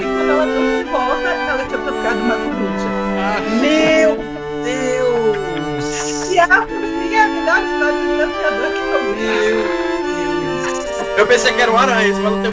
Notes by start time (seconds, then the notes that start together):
0.00 C4 G4 E5
0.41 A4 F#5
0.81 B3 D4 B4 G5
1.68 A3 F#4 F#5
2.50 G3 B4 E5
3.34 A3 C#4 A4
4.17 D3 D4 F#5
6.68 C#4 E4 A5
7.50 D4 F4 D5
8.31 E4 G4 G5
8.78 C5
9.15 F4 A5
9.59 E4
10.01 D4 D5
10.46 C4
10.84 A#3 G4 A#5
11.26 A3
11.68 G3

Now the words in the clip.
e quando ela trouxe de volta, ela tinha pescado uma coruja. Ah. Meu Deus! E foi a minha melhor história de pescador que eu vi. Meu Deus! Eu pensei que era uma aranha, você falou que tem